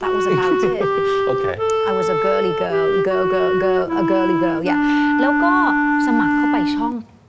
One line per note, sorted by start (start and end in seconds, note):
0.01 0.77 F#4
0.77 1.54 G4
1.57 2.69 A4
2.69 3.07 G4
3.07 3.84 F#4
3.85 4.62 E4
4.62 6.92 D4